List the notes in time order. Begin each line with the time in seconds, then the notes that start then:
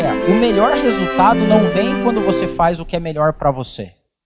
0.00 A3 C4 E4 C5
0.22 F4 A4
0.42 B3 E4 G4 D5
0.70 D4
0.85 C4 E5
1.28 F3 A4 D5
1.50 B3
1.60 A3
1.72 G3 B3 G4
2.15 C3 E4 C5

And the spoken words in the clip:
é: o melhor resultado não vem quando você faz o que é melhor para você.